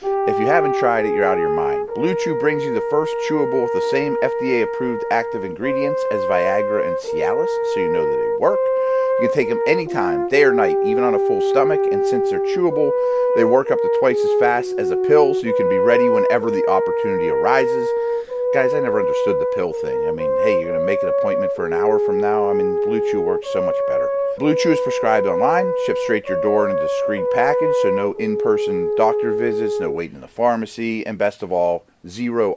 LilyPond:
\new Staff \with { instrumentName = "horn" } { \time 4/4 \tempo 4 = 64 g'4 gis'4 ais'2~ | ais'2 c''4. ais'8~ | ais'4 c''4 ais'8 f'8 g'4~ | g'4. b'4 ais'8 gis'8 fis'8~ |
fis'8 b'4 ais'2 b'8~ | b'4 ais'8 c''8 cis''4 gis'4~ | gis'4 cis''4 b'2 | cis''4 b'4 gis'2 | }